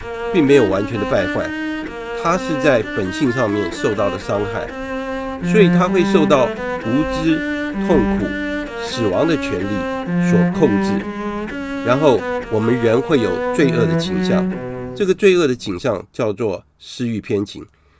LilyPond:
\new Staff \with { instrumentName = "cello" } { \time 4/4 \tempo 4 = 128 ais4 dis'8 cis'8 c'8 d'8 dis'4 | ais4 c'4 d'8 dis'8 f'8 e'8 | d'8 c'8 ais4 c'4. f8~ | f8 g4 a8 b8 c'4 d'8~ |
d'8 g4 d'4 ais8 c'8 cis'8~ | cis'8 c'4 f4 g4 gis8~ | gis8 cis'4. b8 ais4. | b4 e4 fis4 b,4 | }